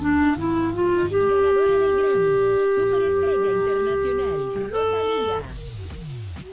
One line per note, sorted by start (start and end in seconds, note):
0.00 0.36 D4
0.37 0.73 E4
0.73 1.09 F4
1.09 4.70 G4
4.70 5.42 A4